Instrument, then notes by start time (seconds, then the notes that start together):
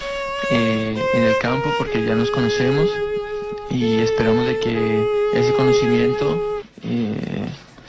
violin
0.00 C#5
0.95 C5
1.43 A#4
1.86 G#4
3.79 A4
4.73 G#4